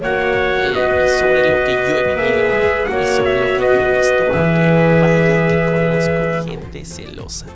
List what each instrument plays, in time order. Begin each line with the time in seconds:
0.00 double bass A#3, viola F#4, clarinet C#5, trumpet F#5
0.74 double bass B3, clarinet B4, trumpet D#5
2.14 double bass A#3, viola G#4, trumpet E5
2.51 double bass G#3
2.85 double bass A#3, viola F#4, trumpet F#5
2.92 clarinet C#5
3.24 trumpet E5
3.56 double bass B3, clarinet B4, trumpet D#5
4.31 double bass E3, viola G#4, trumpet E5